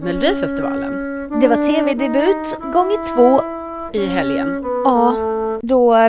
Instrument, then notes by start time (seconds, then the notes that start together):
bassoon
0.00 C#4
1.29 D4
1.97 D#4
2.59 E4
3.95 C#4
4.61 B3
4.93 A3